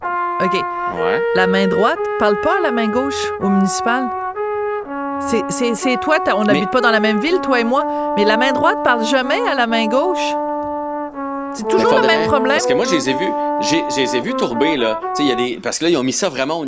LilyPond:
\new Staff \with { instrumentName = "trombone" } { \time 4/4 \tempo 4 = 124 f'2 ais'2 | gis'2. fis'4~ | fis'4 gis'4 cis'2 | fis'2 gis'4 cis'4 |
d'2. cis'4 | d'2. cis'4 | a2 b8 c'8 d'4~ | d'4. c'8 d'8 e'8 fis'4 | }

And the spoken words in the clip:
OK. Ouais. La main droite parle pas à la main gauche au municipal. C'est, c'est, c'est toi, on n'habite pas dans la même ville, toi et moi, mais la main droite parle jamais à la main gauche. C'est toujours le même problème. Parce que moi, je les ai vus, j'ai, je les ai vus tourber, là. Tu sais, il y a des, parce que là, ils ont mis ça vraiment au